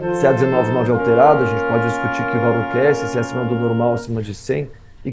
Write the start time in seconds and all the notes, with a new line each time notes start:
0.00 F3 F4 A4 C5
0.48 D#4
0.89 A#3 C#4 F4
0.96 A#4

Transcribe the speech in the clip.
CA19 alterado, a gente pode discutir que valor que é esse, se é acima do normal, acima de 100, e